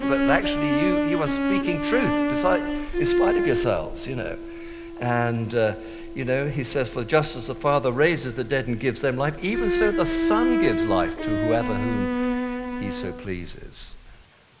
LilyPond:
\new Staff \with { instrumentName = "viola" } { \time 4/4 \tempo 4 = 145 cis'4 d'2 cis'4 | d'2. f'4~ | f'4 e'2.~ | e'1~ |
e'1~ | e'2. f'4 | e'2. dis'4 | b1 | }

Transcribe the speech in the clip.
but actually you, you are speaking truth beside, in spite of yourselves, you know. And, uh, you know, he says, For just as the Father raises the dead and gives them life, even so the Son gives life to whoever whom he so pleases.